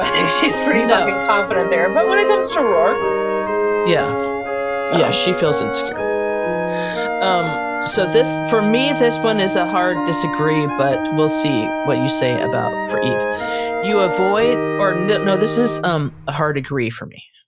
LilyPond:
<<
  \new Staff \with { instrumentName = "trumpet" } { \time 4/4 \tempo 4 = 121 cis''4 dis''4 f''4 dis''4~ | dis''4 cis''2 c''4 | f''2. fis''4 | gis''2 f''2 |
g''1 | ais''4. gis''8 g''2~ | g''4 ais''4 gis''4 f''4~ | f''4 dis''2. | }
  \new Staff \with { instrumentName = "horn" } { \time 4/4 gis'2. ais'4 | c''4 ais'2 gis'4~ | gis'4 cis''2. | b'2 ais'2~ |
ais'1~ | ais'1~ | ais'2 c''4 ais'4~ | ais'1 | }
  \new Staff \with { instrumentName = "trombone" } { \time 4/4 f'4 dis'4 cis'2 | c'4 f'4 dis'2 | cis'4 gis'2 cis'4 | dis'2. d'4 |
dis'1 | f'2 dis'2~ | dis'1 | d'4 g'2. | }
  \new Staff \with { instrumentName = "tuba" } { \time 4/4 cis'4 c'4 cis'4 g4 | a4 ais8 gis8 g4 gis4 | cis'2 b4 ais4 | gis4 f4 ais2 |
dis2. dis'4 | d'2 dis'2~ | dis'4 g4 gis4 ais4~ | ais4 dis2. | }
>>